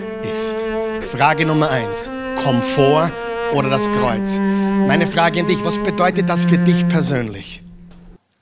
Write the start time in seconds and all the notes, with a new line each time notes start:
0.00 A3
1.04 A#3
2.05 C4
3.08 A#3
3.56 G#3
4.09 G3
5.11 G#3
6.12 F3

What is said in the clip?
ist. Frage Nummer eins, Komfort oder das Kreuz? Meine Frage an dich, was bedeutet das für dich persönlich?